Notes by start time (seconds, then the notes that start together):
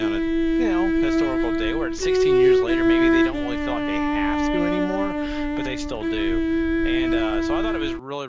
0.00 E4
1.99 F#4
2.66 E4
3.32 D4
6.01 E4